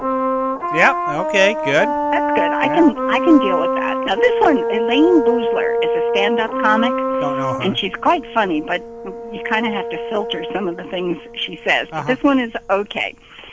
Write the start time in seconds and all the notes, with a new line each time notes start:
0.00 C4
0.61 F4
1.16 D#4
1.78 D4
2.93 C4
4.12 A#3
6.48 C4
7.63 A#3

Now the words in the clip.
Yep. Okay. Good. That's good. I Yeah. can I can deal with that. Now this one, Elayne Boosler is a stand-up comic, Don't know her. and she's quite funny, but you kind of have to filter some of the things she says. But Uh-huh. this one is okay.